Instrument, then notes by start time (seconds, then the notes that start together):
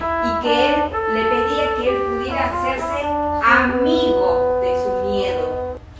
trombone
0.00 E4
0.44 D4
0.93 A4
1.86 G4
2.30 E4
2.51 F4
2.78 E4
3.00 D4
3.45 C4
3.70 B3